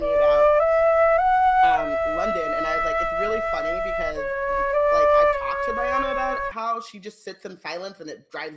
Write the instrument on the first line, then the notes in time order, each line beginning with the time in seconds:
flute
0.00 D5
0.59 E5
1.17 F#5
1.76 E5
4.14 C#5
4.73 D5
5.32 C#5